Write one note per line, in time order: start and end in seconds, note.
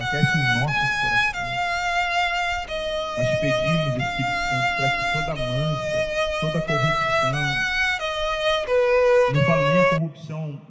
0.00 0.67 F#5
0.67 1.33 G#5
1.33 2.66 F5
2.68 3.98 D#5
3.98 5.32 F5
5.35 6.67 D#5
6.67 7.33 E5
7.33 7.99 F#5
7.99 8.66 D#5
8.66 9.33 B4
9.34 9.98 C#5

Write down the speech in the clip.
aquece os nossos corações. Nós te pedimos, Espírito Santo, para que toda mancha, toda corrupção, não falo nem a corrupção